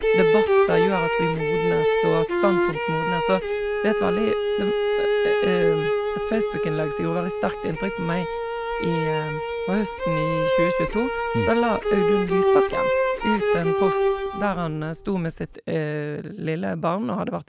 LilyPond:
\new Staff \with { instrumentName = "violin" } { \time 4/4 \tempo 4 = 132 a'4 g'8 a'8 ais'4 a'4~ | a'4 f'4 ais'4. gis'8~ | gis'1~ | gis'1~ |
gis'4 ais'2.~ | ais'2 c''2 | ais'2 gis'4 g'4 | c''4 ais'8 gis'8 g'2 | }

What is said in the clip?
debatter gjør at vi modnes, og at standpunkt modnes. Så det er et veldig det, eh, Et Facebook-innlegg som gjorde veldig sterkt inntrykk på meg i, eh, på høsten i 2022. Mm. Da la Audun Lysbakken ut en post der han eh, sto med sitt eh, lille barn og hadde vært